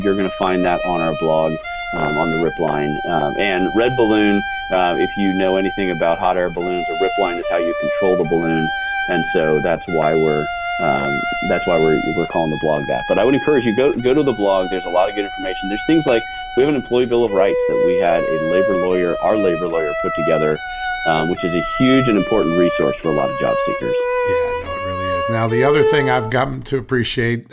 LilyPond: \new Staff \with { instrumentName = "violin" } { \time 4/4 \tempo 4 = 73 dis''2 f''4 g''4~ | g''1 | f''4 d''4 g''2 | f''2. gis''4~ |
gis''4 fis''2.~ | fis''4 b'4 cis''4 dis''4 | e''4 fis''4 e''4 d''4 | cis''4 b'4 cis''4 a'4 | }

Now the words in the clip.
you're going to find that on our blog. Um, on the rip line. Um, and red balloon, uh, if you know anything about hot air balloons, a rip line is how you control the balloon. And so that's why we're um, that's why we're we're calling the blog that. But I would encourage you go go to the blog. There's a lot of good information. There's things like we have an employee bill of rights that we had a labor lawyer, our labor lawyer, put together um, which is a huge and important resource for a lot of job seekers. Yeah, no, it really is. Now, the other thing I've gotten to appreciate,